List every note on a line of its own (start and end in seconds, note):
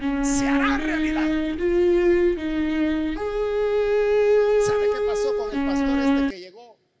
0.00 0.78 C#4
0.78 1.57 D#4
1.58 2.36 F4
2.36 3.15 D#4
3.15 5.52 G#4
5.52 6.31 C#4